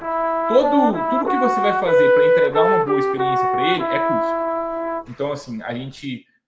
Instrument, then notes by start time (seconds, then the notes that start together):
trombone
0.00 E4
0.61 D4
0.93 E4
1.27 F#4
1.85 B4
2.54 A4
2.86 G4
3.18 F#4
3.79 E4